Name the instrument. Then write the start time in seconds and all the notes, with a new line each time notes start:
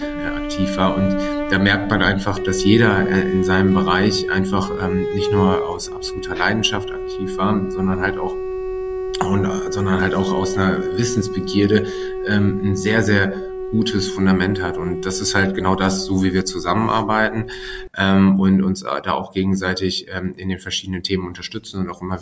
viola
0.00 D4
2.34 F#4
4.63 G#4
5.82 F#4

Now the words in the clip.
äh, aktiv war. Und da merkt man einfach, dass jeder äh, in seinem Bereich einfach ähm, nicht nur aus absoluter Leidenschaft aktiv war, sondern halt auch und, sondern halt auch aus einer Wissensbegierde ähm, ein sehr, sehr gutes Fundament hat. Und das ist halt genau das, so wie wir zusammenarbeiten ähm, und uns da auch gegenseitig ähm, in den verschiedenen Themen unterstützen und auch immer